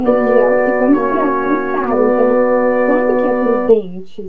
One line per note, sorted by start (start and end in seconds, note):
0.00 0.92 B3
0.00 0.96 B3
0.00 3.71 F#4
0.00 0.93 D5
0.93 1.86 A#3
0.93 1.87 C#4
0.93 1.85 C#5
1.86 3.71 B3
1.86 3.71 D5